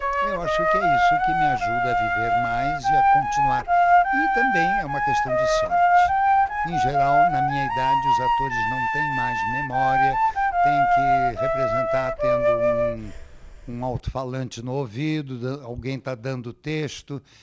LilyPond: \new Staff \with { instrumentName = "flute" } { \time 4/4 \tempo 4 = 148 cis''4 dis''4 f''4 fis''4 | f''2. g''4 | gis''4 f''4 g''2 | gis''4 dis''4 f''4 g''4 |
gis''8 fis''8 f''4 fis''8 gis''8 ais''4~ | ais''4 a''2. | g''4 a''8 g''8 f''2 | e''2 d''2 | }